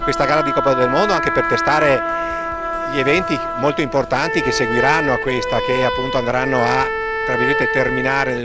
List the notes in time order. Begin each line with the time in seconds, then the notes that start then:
0.00 E4
4.21 A4
5.26 B4
6.33 A4